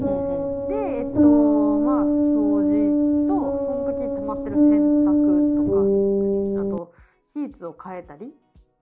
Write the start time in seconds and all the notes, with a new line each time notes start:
0.00 C#4
1.15 D4
3.40 C#4
4.52 D4
5.66 G3